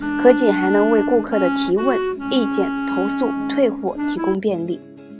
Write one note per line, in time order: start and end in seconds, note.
0.00 1.28 D4
1.28 1.71 C#4
1.75 2.16 F#4
2.16 3.90 C#4
3.95 4.15 D4
4.15 4.35 E4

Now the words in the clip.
科技还能为顾客的提问。意见、投诉、退货提供便利，